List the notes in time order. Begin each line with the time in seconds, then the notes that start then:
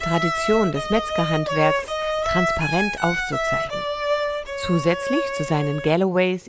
0.00 E5
0.74 D#5
1.47 C#5
1.87 D#5
2.24 E5
2.60 G#5
2.97 F#5
3.31 E5
3.69 D5
4.46 C#5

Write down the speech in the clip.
Tradition des Metzgerhandwerks transparent aufzuzeigen. Zusätzlich zu seinen Galloways